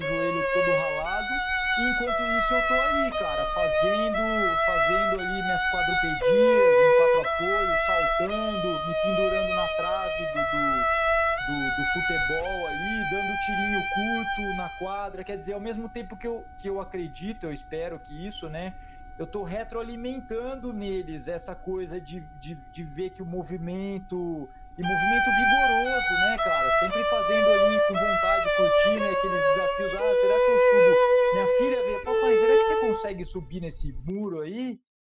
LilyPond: \new Staff \with { instrumentName = "violin" } { \time 4/4 \tempo 4 = 58 cis''4 fis''4 e''4 dis''4 | e''4 fis''4 b'4 e''4 | dis''2 e''4 fis''4 | g''2~ g''8 fis''4.~ |
fis''1~ | fis''1 | g''4 fis''8 e''8 d''4 e''8 d''8 | cis''4 b'2 a'4 | }